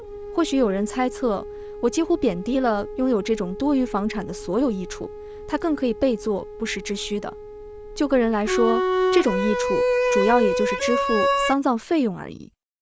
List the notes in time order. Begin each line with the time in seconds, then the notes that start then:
0.00 G#4
8.47 F#4
9.25 B4
10.79 C#5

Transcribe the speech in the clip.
或许有人猜测，我几乎贬低了拥有这种多余房产的所有益处，它更可以被作不时之需的。就个人来说，这种益处主要也就是支付丧葬费用而已。